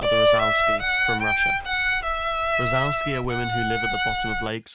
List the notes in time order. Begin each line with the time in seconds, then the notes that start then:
0.02 D5
0.39 E5
0.79 F#5
1.19 G5
1.65 F#5
2.02 E5
3.29 F#5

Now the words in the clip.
of the Rusalki, from Russia. Rusalki are women who live at the bottom of lakes